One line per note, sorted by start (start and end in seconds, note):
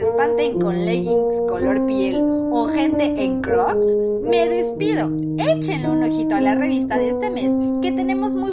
0.00 0.53 A#3
0.53 1.05 F3
1.05 1.58 A#3
1.60 2.12 C4
2.12 2.65 D4
2.65 2.91 D#4
2.92 3.17 D4
3.17 3.44 C4
3.47 3.69 A#3
3.69 4.22 G#3
4.25 4.75 A#3
4.75 5.82 D#3
5.83 6.36 D#4
6.36 6.89 C4
6.92 7.40 B3
7.40 8.46 C4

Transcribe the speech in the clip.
espanten con leggings color piel o gente en crops, me despido. Échenle un ojito a la revista de este mes que tenemos muy